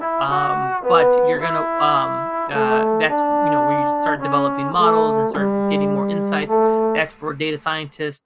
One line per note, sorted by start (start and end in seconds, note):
0.00 0.28 E4
0.30 0.82 F#4
0.82 1.38 B3
1.39 2.52 E4
2.53 3.08 A3
3.08 4.18 D4
4.18 4.74 C#4
4.78 5.34 A3
5.36 6.46 G3
6.46 7.02 A3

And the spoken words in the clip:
Um, but you're going to, um, uh, that's, you know, where you start developing models and start getting more insights. That's for data scientists.